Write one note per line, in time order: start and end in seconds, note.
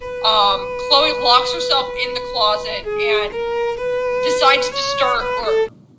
0.00 2.83 B4
2.83 3.30 G#4
3.32 3.77 A#4
3.77 4.71 B4
4.71 5.18 C#5
5.19 5.42 B4
5.45 5.68 A4